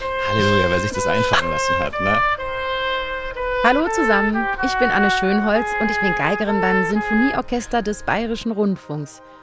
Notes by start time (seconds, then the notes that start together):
0.00 C5
0.93 B4
1.40 C5
1.92 D5
2.38 C5
3.35 B4
3.85 A4
4.33 G4
4.56 F#4
5.52 G#4
6.46 A4
6.93 G#4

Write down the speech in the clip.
Halleluja, wer sich das einfallen lassen hat, ne? Hallo zusammen, ich bin Anne Schönholz und ich bin Geigerin beim Sinfonieorchester des Bayerischen Rundfunks